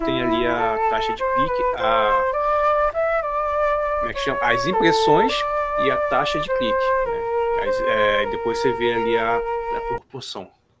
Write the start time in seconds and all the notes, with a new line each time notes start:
0.00 E4
0.57 A4
1.19 C5
1.46 B4
1.79 C5
2.32 D5
2.93 E5
3.22 D5
4.14 C#5
4.72 A4
5.28 D5
6.47 C5
7.05 A#4
7.64 C5
8.23 A#4